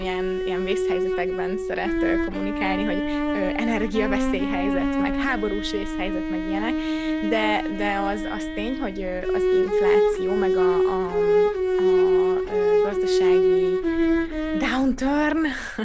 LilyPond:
\new Staff \with { instrumentName = "viola" } { \time 4/4 \tempo 4 = 130 fis'1 | e'4 d'2.~ | d'8 c'4 cis'2 dis'8~ | dis'1~ |
dis'1 | fis'4 gis'4 fis'2 | gis'4 fis'2 gis'4 | fis'2 e'4 dis'4 | }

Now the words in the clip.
ilyen, ilyen vészhelyzetekben szeret kommunikálni, hogy energiaveszélyhelyzet, meg háborús vészhelyzet, meg ilyenek, de, de az, az tény, hogy az infláció, meg a, a, a gazdasági downturn,